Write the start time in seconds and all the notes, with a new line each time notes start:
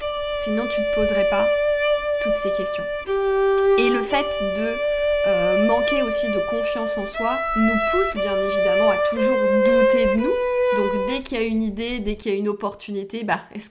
0.00 D5
3.06 G4
4.10 D5
7.13 E5
8.15 D5
9.16 C5
10.18 B4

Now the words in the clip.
Sinon, tu ne te poserais pas toutes ces questions. Et le fait de euh, manquer aussi de confiance en soi nous pousse bien évidemment à toujours douter de nous, donc dès qu'il y a une idée, dès qu'il y a une opportunité, bah est-ce